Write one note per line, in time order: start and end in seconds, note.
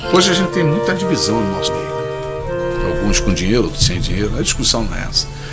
0.00 0.49 A3
0.00 1.00 F4
0.00 0.50 C5
0.00 0.49 F5
0.50 0.97 A#3
0.50 3.43 A#4
0.50 0.98 D5
0.97 2.43 D#3
0.97 2.46 G4
0.97 2.43 D#5
2.43 3.43 F3
2.43 3.44 F4
2.43 3.41 C5